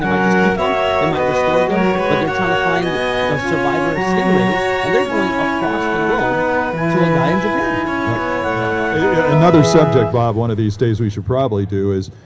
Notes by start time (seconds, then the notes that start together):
0.00 F#3 C#4 A#4 F#5
0.55 A#3 F#4 C#5 E5
1.12 B3 B4 D#5
1.67 F#3 A#4 C#5
1.97 G#3 B4
2.25 A#3 C#5 F#5
2.81 B3 D#5 G#5
3.35 C#4 F4 C#5
3.93 F#3 F#4 A#5
4.52 F#4
5.06 C#4 E4 G#5
5.61 A3 F#5
6.16 B3 D#4 B4
6.72 E3 E4 G#5
7.29 E4
7.61 D#4
7.86 C#4 C#5
8.17 B3
8.43 A3 F#5
8.96 B3 D#4 B4
9.29 E5
9.57 E3 G#4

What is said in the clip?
They might just keep them. They might restore them. But they're trying to find p- uh, survivor Stingrays, and they're going across the globe to a guy in Japan. Yep. Yeah. Another subject, Bob, one of these days we should probably do is